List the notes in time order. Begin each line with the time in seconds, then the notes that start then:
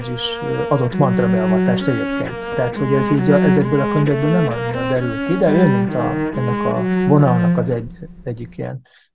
0.00 A#3
0.92 F#3
1.80 C#4
2.28 A#3
2.75 G#3
3.18 F#3
3.61 G#3
4.09 A3
4.52 A#3
4.73 C4
4.99 C#4
5.45 G3
5.87 D#3
6.33 G#3
6.74 F#3
7.25 F3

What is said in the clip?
is adott mantra beavatást egyébként. Tehát, hogy ez így a, ezekből a könyvekből nem annyira derül ki, de ő, mint a, ennek a vonalnak az egy, egyik ilyen